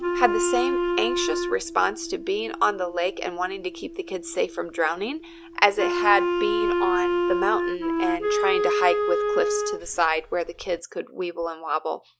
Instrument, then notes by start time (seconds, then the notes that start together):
clarinet
0.00 F4
1.56 E4
5.76 F4
7.77 E4
8.19 G#4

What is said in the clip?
had the same anxious response to being on the lake and wanting to keep the kids safe from drowning as it had being on the mountain and trying to hike with cliffs to the side where the kids could weeble and wobble.